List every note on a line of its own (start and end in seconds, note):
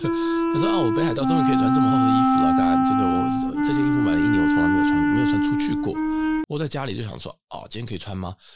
0.00 1.18 E4
1.18 3.52 C4
3.52 5.88 D4
5.90 6.44 D#4